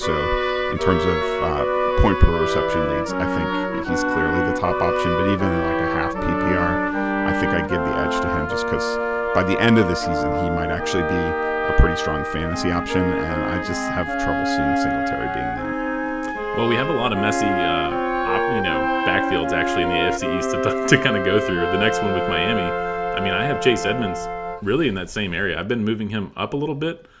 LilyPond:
<<
  \new Staff \with { instrumentName = "flute" } { \time 4/4 \tempo 4 = 78 d''4 e''4 d''8 cis''8 d''4 | cis''4 b'4 d''4 cis''4 | d''4 ais'4 c''4 d''4~ | d''4 f''4 dis''2~ |
dis''2~ dis''16 f''4. fis''16~ | fis''16 gis''2 f''4 g''8.~ | g''4~ g''16 f''4 e''4.~ e''16 | f''1 | }
  \new Staff \with { instrumentName = "oboe" } { \time 4/4 b'4 cis''4 b'2 | ais'4 fis'4 b'4 g'4 | a'4 g'4 f'2~ | f'2 g'2~ |
g'16 gis'2.~ gis'8.~ | gis'4~ gis'16 c''4 gis'4 cis''8.~ | cis''16 c''4 gis'8 ais'8 c''4.~ c''16~ | c''1 | }
  \new Staff \with { instrumentName = "clarinet" } { \time 4/4 fis'4 g'8 fis'4. g'8 e'8 | cis'8 d'16 e'16 d'4 fis'4 e'4 | d'2 c'4 ais4~ | ais1~ |
ais16 c'8 cis'8 dis'8 c'8 cis'4.~ cis'16~ | cis'16 dis'4 gis'4 f'4.~ f'16~ | f'16 e'4 f'4 g'4.~ g'16 | a'1 | }
  \new Staff \with { instrumentName = "bassoon" } { \time 4/4 b4 ais4 b4 e4 | fis4 b,4 b4 e4 | fis4 g4 a4 ais4~ | ais4 d4 dis2~ |
dis16 gis8 ais8 c'8 gis8 cis'4.~ cis'16~ | cis'16 c'4 gis4 cis'4 c'8 ais16~ | ais16 c'8 cis'4. c'4.~ c'16 | f1 | }
>>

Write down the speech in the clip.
So, in terms of uh, point per reception leagues, I think he's clearly the top option. But even in like a half PPR, I think I give the edge to him just because by the end of the season he might actually be a pretty strong fantasy option, and I just have trouble seeing Singletary being that. Well, we have a lot of messy, uh, op, you know, backfields actually in the AFC East to, to kind of go through. The next one with Miami, I mean, I have Chase Edmonds really in that same area. I've been moving him up a little bit.